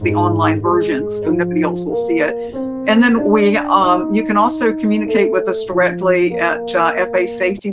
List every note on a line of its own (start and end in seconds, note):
0.00 0.62 G#2
0.63 1.26 G#3
1.26 1.89 F3
1.89 2.52 A#3
2.52 3.16 C4
3.16 3.80 D4
3.81 5.06 D#4
5.06 5.69 A3
5.71 6.30 F3
6.30 7.56 A#3